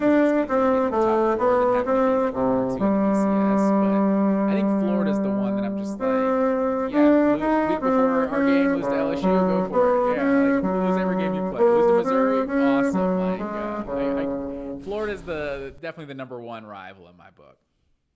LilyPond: \new Staff \with { instrumentName = "bassoon" } { \time 4/4 \tempo 4 = 130 d'4 c'4 a4 b4 | c'4 c4 g2~ | g1~ | g4 c'2 d'4 |
dis'4 c'4 cis'4 cis4 | fis4 b4 cis'4 fis4~ | fis4 ais4 c'4 cis'4 | fis4 gis4 cis2 | }